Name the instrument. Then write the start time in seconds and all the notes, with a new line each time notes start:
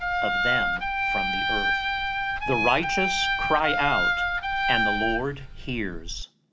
oboe
0.00 F5
0.80 G5
2.40 G#5
2.82 G5
3.62 F5
4.42 G5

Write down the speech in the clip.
of them from the earth. The righteous cry out, and the Lord hears,